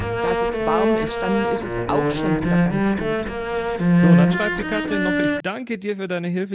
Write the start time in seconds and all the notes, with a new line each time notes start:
0.00 A#3
0.53 A3
1.07 A#3
1.62 A#2
1.88 D3
2.15 D#3
2.44 F3
2.70 G3
2.99 A3
3.27 A#3
3.79 F3
4.32 F4
4.61 D#4
4.88 D4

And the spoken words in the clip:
Und dass es warm ist, dann ist es auch schon wieder ganz gut. So, und dann schreibt die Katrin noch, ich danke dir für deine Hilfe.